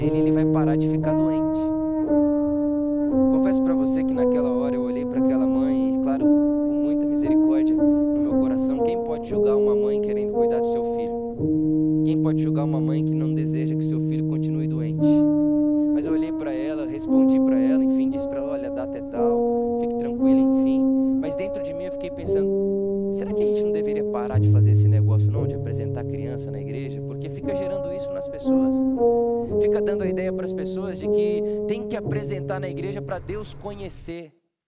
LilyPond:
\new Staff \with { instrumentName = "tuba" } { \time 4/4 \tempo 4 = 58 dis4 dis'4 d'4 c'4 | b4 c'4 d'4 dis'8 d'8 | c'8 ais8 gis4 ais4 dis4~ | dis2~ dis8 d'4 dis'8~ |
dis'8 c'4 cis'4 ais4 c'8~ | c'8 cis'4 g4 gis4 gis,8~ | gis,8 cis2 cis'4 c'8 | ais8 gis8 fis4 gis4 cis4 | }